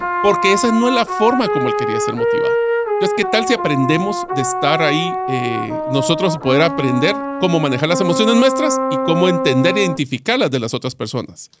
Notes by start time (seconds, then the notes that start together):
0.00 F4
1.07 F#4
1.43 G#4
2.17 A#4
2.86 G#4
3.21 F#4
3.57 F4
4.28 F#4
5.68 D#4
6.44 C#4
7.85 C4